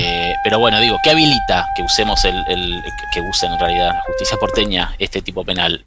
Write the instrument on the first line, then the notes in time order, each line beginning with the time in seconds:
flute
0.00 G5
2.69 G#5
3.37 G5
4.04 C5